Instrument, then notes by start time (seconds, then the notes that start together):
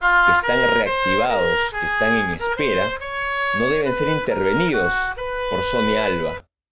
oboe
0.01 F4
0.42 A#4
0.85 C5
1.29 A#4
1.72 G#4
2.39 A#4
2.56 C5
3.00 C#5
3.85 B4
4.29 A#4
4.71 F#4
5.16 B4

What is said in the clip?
que están reactivados, que están en espera, no deben ser intervenidos por Sonia Alba,